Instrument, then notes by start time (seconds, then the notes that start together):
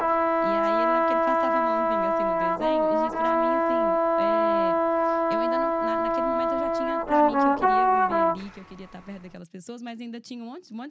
trombone
0.00 E4
2.60 D#4
3.12 E4
7.07 D4
7.31 C#4
7.61 F#4
8.10 E4